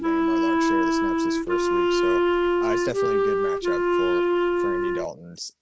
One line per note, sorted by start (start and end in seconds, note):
0.00 1.45 E4
1.47 2.91 F4
2.91 3.61 G4
3.61 5.05 F4